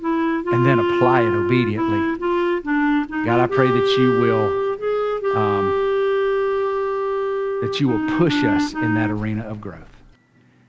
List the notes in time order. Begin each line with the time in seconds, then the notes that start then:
0.00 E4
0.43 F4
1.74 E4
2.18 F4
2.62 D4
3.08 D#4
3.26 F4
3.48 G4
4.78 G#4
5.21 G4
7.84 D#4
8.25 D4
8.71 D#4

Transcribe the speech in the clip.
and then apply it obediently. God, I pray that you will um, that you will push us in that arena of growth.